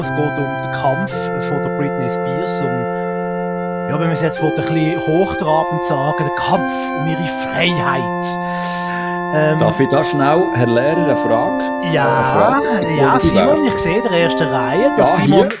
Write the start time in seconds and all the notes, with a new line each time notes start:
0.00 C3 E4 C5 G5
1.10 F3 A4 F5
4.35 E4 G4 G5
5.44 F4 A5
6.53 C4 G5
7.09 E4
7.64 F3 F4 A5
9.81 F4
10.37 E4
10.90 D4 D5
11.46 C4
11.99 A#3 D4 G5
12.54 A3 A5
12.82 A#5
13.09 G3 G4
14.18 C4 D#5 A5
14.72 D4 F4 F5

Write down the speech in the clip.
Es geht um den Kampf von der Britney Spears, um, ja, wenn man es jetzt ein bisschen hochtrabend sagen, der Kampf um ihre Freiheit. Ähm, Darf ich da schnell, Herr Lehrer, eine Frage? Ja, eine Frage ja, Simon, ich sehe der erste Reihe, der ja, Simon, hier.